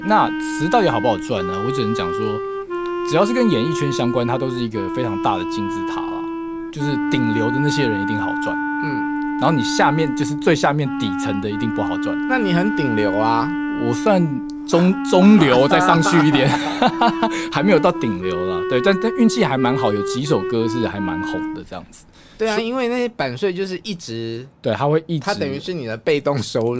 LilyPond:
\new Staff \with { instrumentName = "clarinet" } { \time 4/4 \tempo 4 = 89 dis'2 g'2 | f'2. e'4~ | e'2 d'2~ | d'1 |
cis'4 d'2.~ | d'2 cis'4 d'4~ | d'4 e'4 d'8 e'8 fis'4~ | fis'4 g'4 fis'8 e'8 dis'4 | }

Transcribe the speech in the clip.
那词到底好不好赚呢？我只能讲说，只要是跟演艺圈相关，它都是一个非常大的金字塔啦。就是顶流的那些人一定好赚。嗯。然后你下面就是最下面底层的一定不好赚。那你很顶流啊，我算中 中流再上去一点，还没有到顶流了。对，但但运气还蛮好，有几首歌是还蛮红的这样子。对啊，因为那些版税就是一直，对，它会一直，它等于是你的被动收入。